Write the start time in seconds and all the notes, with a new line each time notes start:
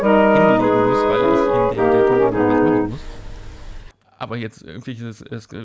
0.00 G3 D#4 A#4 D#5
0.59 G#3 G#4 B4
1.17 C#3 E4
1.45 C#4
1.74 D#3 A#3 G4 A#4
2.04 B3
2.17 C#4
2.30 G#2 B3 D#4 G#4